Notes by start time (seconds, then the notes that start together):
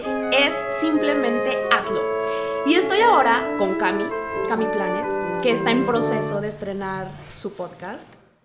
0.00 C4 G#4 D#5 G#5
0.22 F#5
0.46 C#4 C#5 E5
0.91 G#3 C5 D#5
1.62 F#4
1.82 A3 E4 C#5
2.70 C#4 A4 E5
2.96 B3 D4
3.16 C4 E4
3.44 D4
3.65 E4 G#4
3.87 D5
4.09 A3 A4 C5
4.35 G3
4.54 F#3 D4 D5
5.02 G3 G4 B4
5.23 F3
5.45 E3 G3 C5
5.91 D3 F#4 D5
5.97 A3